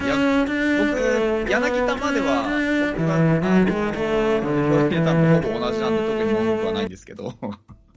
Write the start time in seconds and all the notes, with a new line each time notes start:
0.00 C#4
0.47 D4
0.97 A3
1.48 B3
1.98 C#4
2.44 D4
2.97 E3
3.42 F#3
3.69 G#3
3.95 A3
4.42 D3
4.93 E3
5.43 A3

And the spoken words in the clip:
や、僕、柳田までは、僕が、あのー票入れたのとほぼ同じなんで、特に文句はないんですけど。